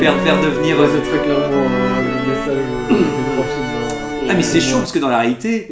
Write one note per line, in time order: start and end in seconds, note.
0.00 0.50 F#3
0.00 0.25 C#4
0.00 0.52 A#4
0.00 0.51 C#5
0.25 0.37 D4
0.40 0.52 E4
0.51 1.03 B2
0.51 2.02 D4
0.51 1.52 F#4
0.51 1.00 B4
1.03 1.26 B3
1.03 1.51 D5
1.26 1.51 A3
1.51 2.03 G3
1.51 2.01 B4
1.51 2.50 E5
2.02 2.51 A3
2.02 2.51 C#4
2.02 4.86 A4
2.50 4.37 D3
2.50 4.86 D4
2.50 4.86 F#5
4.39 4.86 D4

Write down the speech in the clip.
faire, faire devenir. Ouais, c'est très clairement le message des trois films. hein. ah, mais c'est chaud parce que dans la réalité.